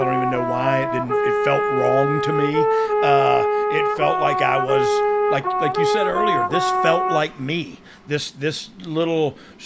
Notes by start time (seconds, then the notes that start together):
0.00 F#4
0.34 E4
1.09 G#4
2.53 A4
2.88 G#4
3.99 F#4
4.68 G#4
5.43 F#4
5.74 G#4
6.13 F4
6.52 F#4